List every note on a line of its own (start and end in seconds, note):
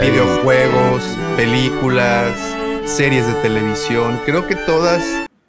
0.00 0.47 B3
0.00 0.48 D4
0.00 0.43 F#4
0.00 0.46 D5
0.43 0.71 A3
0.43 0.95 C#4
0.43 1.14 A4
0.43 0.93 E5
0.71 0.94 G3
0.93 1.17 F#3
0.93 2.35 D4
0.93 1.87 F#5
1.17 1.40 E3
1.17 1.40 G4
1.41 1.85 D3
1.41 1.64 A4
1.64 1.87 F#4
1.85 2.32 G3
1.85 2.36 B4
1.85 2.80 E5
2.35 2.82 A3
2.35 2.82 C#4
2.35 5.26 A4
2.82 4.22 D3
2.82 4.79 D4
2.82 4.55 F#5
4.22 4.80 D4
4.55 4.78 G5
4.79 5.26 C#4
4.79 5.26 E4
4.79 5.26 A5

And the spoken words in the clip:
hay. videojuegos, películas, series de televisión. Creo que todas